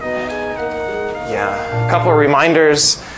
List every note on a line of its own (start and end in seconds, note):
0.00 0.57 B3
0.00 1.69 D#4
0.00 0.27 F#4
0.00 0.28 D#5
0.27 0.56 G#4
0.27 0.56 G#5
0.56 0.86 A#3
0.56 2.01 A#4
0.56 1.13 F#5
0.87 1.13 G#3
1.13 1.70 A#3
1.13 2.28 F5
1.69 2.28 A#2
1.69 2.26 D4
2.01 2.28 G#4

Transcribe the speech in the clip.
yeah, a couple of reminders.